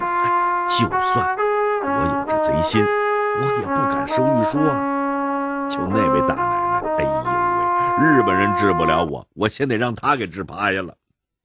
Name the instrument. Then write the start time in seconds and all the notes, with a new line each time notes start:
trombone
0.00 F4
0.92 F#4
1.37 G#4
1.82 C#4
2.26 D#4
2.73 G#4
3.64 C#4
4.08 D#4
4.53 C#4
5.91 C4
6.37 F4
6.83 D#4
7.24 F4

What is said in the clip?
：“哎，就算我有这贼心，我也不敢收玉书啊。就那位大奶奶，哎呦喂，日本人治不了我，我先得让他给治趴下了。